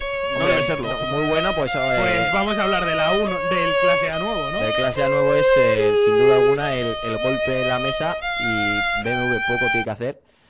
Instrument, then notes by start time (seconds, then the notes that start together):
violin
0.00 C#5
0.83 D#5
1.66 F5
2.46 D#5
3.27 C#5
4.12 D#5
4.95 C5
5.76 G#4
6.59 D#5
8.21 F5
9.04 G5